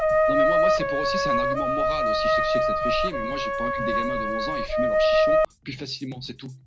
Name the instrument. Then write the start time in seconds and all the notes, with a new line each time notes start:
flute
0.00 D#5
0.78 C#5
1.54 D#5
3.11 C#5
4.68 D#5